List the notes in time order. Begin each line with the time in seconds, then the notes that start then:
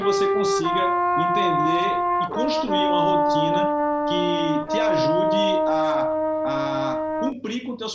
0.00 G4
0.63 F4
2.34 D#4
2.67 D4
4.67 D#4